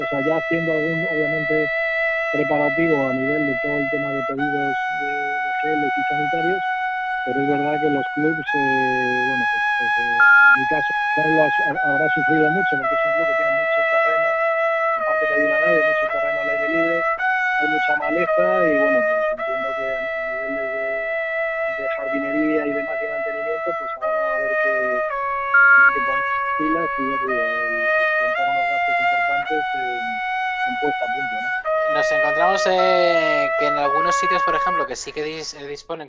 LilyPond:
\new Staff \with { instrumentName = "trumpet" } { \time 4/4 \tempo 4 = 55 e''1 | fis''2.~ fis''8. gis''16~ | gis''2~ gis''8. fis''4 e''16~ | e''4.~ e''16 dis''4 e''4 fis''16~ |
fis''8 e''16 dis''4 e''2~ e''16~ | e''2 dis''4 cis''4~ | cis''4 dis''4 f''4 fis''4~ | fis''4 dis''4 e''4 cis''4 | }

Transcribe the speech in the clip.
o sea, ya haciendo algún, obviamente, preparativo a nivel de todo el tema de pedidos de, de y sanitarios, pero es verdad que los clubes, eh, bueno, pues, pues eh, en mi caso, lo habrá sufrido mucho porque es un club que tiene mucho terreno, aparte que hay una nave, mucho terreno al aire libre, hay mucha maleza y bueno, pues entiendo que a nivel de de jardinería y demás y mantenimiento, pues ahora va a haber que, que poner pilas y ya te digo, el, afrontar unos gastos importantes en, puesta a punto. ¿no? Nos encontramos eh, que en algunos sitios, por ejemplo, que sí que eh, disponen,